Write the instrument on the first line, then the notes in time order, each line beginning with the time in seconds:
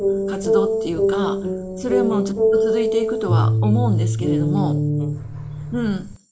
tuba
0.00 G3
0.44 A3
0.96 G3
1.43 F#3
1.88 G3
2.36 A3
3.28 A2
4.21 D3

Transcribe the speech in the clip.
活動っていうかそれはもうずっと続いていくとは思うんですけれどもうん。うん。